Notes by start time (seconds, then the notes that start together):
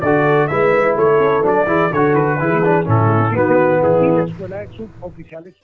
0.00 D3 F#4 A4 D5
0.47 G#3 E4 B4 E5
0.95 A3 A4 C#5
1.19 C#4
1.42 F#3 D4 D5
1.66 E3 E4 G#4
1.92 D3 F#4 A4 C#5
2.14 B4
2.39 E3 E4 G#4
2.63 D4
2.85 A2 C#4 E4 A4
3.32 D#3 B3 F#4 B4
3.80 E3 E4 G#4